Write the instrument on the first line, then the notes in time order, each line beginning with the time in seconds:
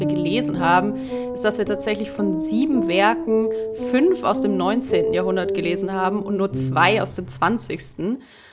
tuba
0.00 D4
0.55 C4
1.08 B3
1.66 C#4
2.17 D#4
2.74 E4
3.27 A3
3.78 B3
4.32 C4
4.88 A3
5.42 G3
6.52 C3